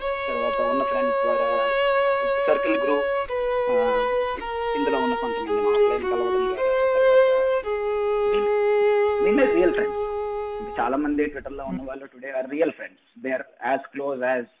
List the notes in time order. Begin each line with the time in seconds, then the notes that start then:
0.00 C#5
3.28 B4
4.40 A#4
5.46 G#4
6.02 F#4
6.57 C5
7.63 G#4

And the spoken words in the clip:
తర్వాత ఉన్న ఫ్రెండ్స్ ద్వారా సర్కిల్ గ్రూ ఇందులో ఉన్న కొంతమందిని ఆఫ్లైన్ కలవడం ద్వారా తర్వాత వి మేడ్ రియల్ ఫ్రెండ్స్ అంటే చాలా మంది ట్విట్టర్లో ఉన్న వాళ్ళు today are real friends they are as close as